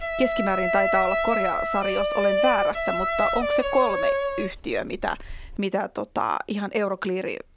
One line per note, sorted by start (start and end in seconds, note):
0.00 1.81 E5
1.81 2.72 D5
2.74 3.41 E5
3.41 3.61 D5
3.61 4.52 C#5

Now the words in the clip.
keskimäärin taitaa olla korjasari, jos olen väärässä, mutta onko se kolme yhtiö, mitä, mitä tota, ihan Euroclear,